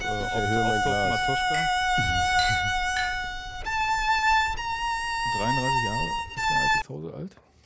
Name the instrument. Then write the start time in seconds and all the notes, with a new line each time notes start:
violin
0.00 F#5
3.64 A5
4.57 A#5
6.36 A5